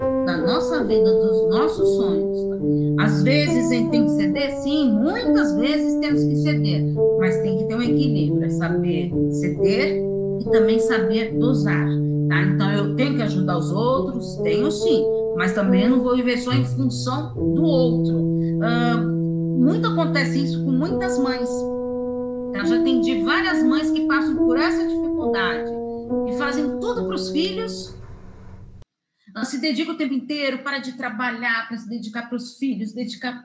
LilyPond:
\new Staff \with { instrumentName = "tuba" } { \time 4/4 \tempo 4 = 69 c'8 b8 a4 g4 d4 | e'8 d'8 cis'4 d'4 d4 | a4 d8 e8 f8 d8 g4 | a4 d2. |
fis8 gis8 a4 b4 b,4 | e1 | b2 e'4 dis'4 | e'4 ais4 b4 fis4 | }